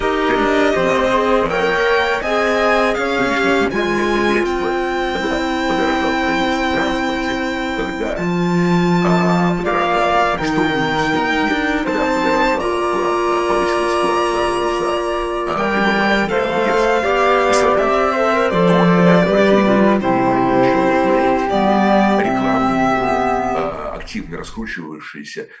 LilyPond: <<
  \new Staff \with { instrumentName = "violin" } { \time 4/4 \tempo 4 = 81 dis''2 g''4 gis''4 | f''4 gis''4 g''2~ | g''2. a''4~ | a''4 f''4 g''2 |
a''4 ais''2.~ | ais''4 g''4 f''2 | e''4 d''2 c''4~ | c''4 d''4 e''2 | }
  \new Staff \with { instrumentName = "flute" } { \time 4/4 ais'4 c''4 cis''4 dis''4 | cis''4 c''2.~ | c''1~ | c''4 d''4 ais'2 |
c''4 d''2.~ | d''2 c''4 d''4~ | d''8 c''4. b'4 g'4~ | g'1 | }
  \new Staff \with { instrumentName = "clarinet" } { \time 4/4 g'4. gis'8 ais'4 gis'4~ | gis'8 g'8 f'2 e'4~ | e'2. f'4~ | f'2 dis'2~ |
dis'4 f'2.~ | f'4 ais'4 a'4 g'4~ | g'8 a'16 ais'16 a'4 g'8 f'8 e'4~ | e'4 b4 c'4 b4 | }
  \new Staff \with { instrumentName = "cello" } { \time 4/4 dis'8 d'8 c'4 ais4 c'4 | cis'4 gis4 c'2~ | c'2. f4~ | f4 ais4 dis4 dis'8 d'8 |
c'4 ais2.~ | ais4 g4 a4 b4 | c'4 f4 g4 c4 | c'4 g4 c2 | }
>>